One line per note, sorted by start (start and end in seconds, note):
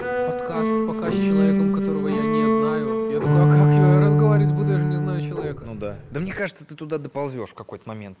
0.00 0.53 B3
0.53 1.07 A3
1.09 2.12 G3
2.12 3.19 A3
3.23 5.38 D3